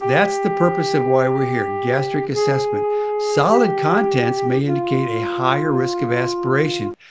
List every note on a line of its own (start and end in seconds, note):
0.00 2.29 G4
2.31 3.46 G#4
3.46 4.62 G4
4.62 6.93 F4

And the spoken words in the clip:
That's the purpose of why we're here gastric assessment. Solid contents may indicate a higher risk of aspiration,